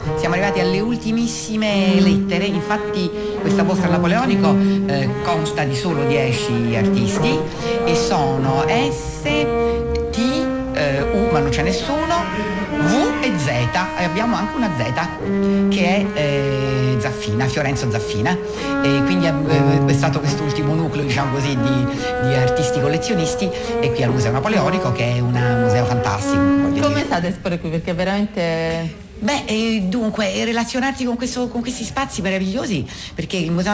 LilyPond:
\new Staff \with { instrumentName = "double bass" } { \time 4/4 \tempo 4 = 71 dis2 g4 gis4 | g8 f8 g4 gis4 ais8 gis8 | g8 dis8 ais4 dis4 ais4 | c'4 ais4 dis'4 d'4 |
dis'2 g4 gis4~ | gis2 cis'4 cis4 | gis4 dis'8 cis'8 b2 | ais8 gis8 fis4 b4 cis'4 | }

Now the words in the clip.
Siamo arrivati alle ultimissime lettere, infatti questa mostra Napoleonico eh, consta di solo 10 artisti e sono S, T, eh, U, ma non c'è nessuno, V e Z, e abbiamo anche una Z che è eh, Zaffina, Fiorenzo Zaffina. E quindi è, è stato quest'ultimo nucleo diciamo così, di, di, artisti collezionisti e qui al Museo Napoleonico che è un museo fantastico. Come state esporre qui? Perché veramente Beh, eh, dunque, relazionarti con, questo, con, questi spazi meravigliosi, perché il Museo